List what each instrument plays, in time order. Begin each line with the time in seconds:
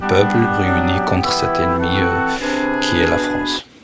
0.00 bassoon G3, clarinet B3, oboe D4, flute G4
0.61 bassoon F#3
1.21 bassoon E3, oboe E4
1.78 clarinet C4, oboe F#4, flute A4
2.39 bassoon C3, clarinet D4, oboe G#4, flute B4
3.00 bassoon B2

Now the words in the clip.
peuple réuni contre cet ennemi euh, qui est la France.